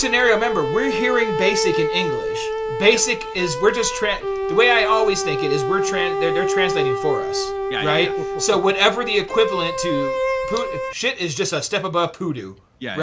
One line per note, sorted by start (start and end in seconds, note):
0.00 3.37 A4
3.37 4.20 B4
4.20 9.27 G4
9.28 10.93 C5